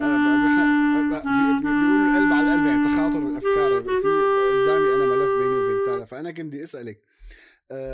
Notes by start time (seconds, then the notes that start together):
0.00 D4
1.21 C#4
1.61 D4
3.41 G4
3.84 F#4
4.01 G4